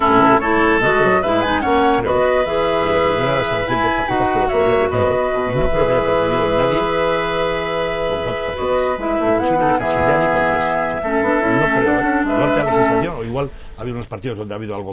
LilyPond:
<<
  \new Staff \with { instrumentName = "flute" } { \time 4/4 \tempo 4 = 147 a'4 cis''4 dis''4 e''8 gis''8 | fis''4 dis''4 e''2~ | e''4 gis''4 fis''4 e''4 | dis''4. e''2~ e''8~ |
e''1~ | e''4 dis''4 e''4 fis''4 | e''1~ | e''4 fis''4 e''2 | }
  \new Staff \with { instrumentName = "oboe" } { \time 4/4 e'4 a'2 b'4 | cis''4 b'2.~ | b'2. cis''4 | b'1~ |
b'1~ | b'2.~ b'8 a'8 | gis'2. a'4~ | a'2 b'4 a'4 | }
  \new Staff \with { instrumentName = "clarinet" } { \time 4/4 cis'4 e'4 fis'4 e'8 dis'8 | cis'4 fis'4 gis'2~ | gis'4 e'4 fis'2~ | fis'2 gis'2~ |
gis'1~ | gis'4 fis'4 e'4. dis'8 | b2. cis'8 d'8 | e'8 cis'8 d'2 cis'4 | }
  \new Staff \with { instrumentName = "bassoon" } { \time 4/4 a,4 a4 gis8 fis8 gis4 | ais4 b4 e2~ | e4 e'4 dis'4 ais4 | b4 b,4 e2~ |
e1~ | e4 b4 gis8 a8 b4 | e2. a8 b8 | cis'8 a8 d'8 cis'8 gis4 a4 | }
>>